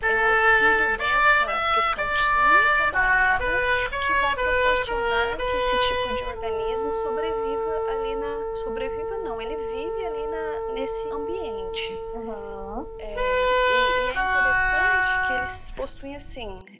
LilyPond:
\new Staff \with { instrumentName = "oboe" } { \time 4/4 \tempo 4 = 123 a'2 d''4 e''4 | d''2 fis'4 b'4 | cis''4 b'4 ais'4 b'4~ | b'4 a'2.~ |
a'1~ | a'1~ | a'2. b'4~ | b'4 fis'2. | }